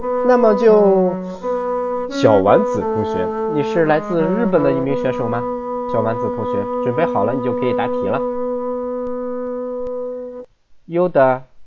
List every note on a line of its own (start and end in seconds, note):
0.00 0.67 B3
0.67 1.37 F#3
1.40 2.08 B3
2.08 2.43 C#4
2.44 2.78 B3
2.78 3.82 A3
3.82 4.17 G#3
4.17 4.52 F#3
4.54 4.86 E3
4.86 10.44 B3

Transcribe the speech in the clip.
那么就。小丸子同学，你是来自日本的一名选手吗？小丸子同学，准备好了，你就可以答题了。有的，